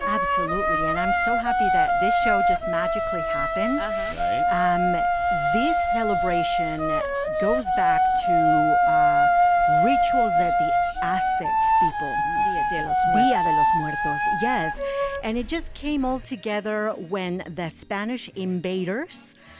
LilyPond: \new Staff \with { instrumentName = "flute" } { \time 4/4 \tempo 4 = 126 cis''4 dis''4 f''4 fis''4 | f''4. e''2~ e''8~ | e''8. f''2.~ f''16~ | f''2~ f''16 dis''8 cis''8 dis''8. |
fis''4~ fis''16 f''2~ f''8.~ | f''2. fis''4 | a''4 gis''2 fis''4 | a''4 gis''2 cis''4 | }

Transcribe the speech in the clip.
Absolutely, and I'm so happy that this show just magically happened. Uh-huh. Right? Um, this celebration goes back to uh, rituals that the Aztec people Dia de los Muertos. Dia de los Muertos, yes. And it just came all together when the Spanish invaders